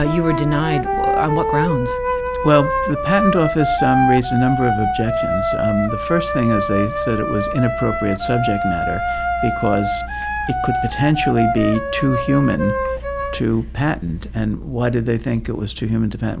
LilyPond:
\new Staff \with { instrumentName = "flute" } { \time 4/4 \tempo 4 = 143 e'4. fis'8 g'4 a'4 | b'2 c''4 d''4 | e''8 f''8 g''4 fis''2 | e''2 d''2~ |
d''2 e''4. f''8~ | f''1 | gis''4 fis''4 gis''8 fis''8 f''8 dis''8 | cis''2 c''4 cis''4 | }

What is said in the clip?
you were denied. On what grounds? Well, the patent office um, raised a number of objections. Um, the first thing is they said it was inappropriate subject matter because it could potentially be too human to patent. And why did they think it was too human to patent?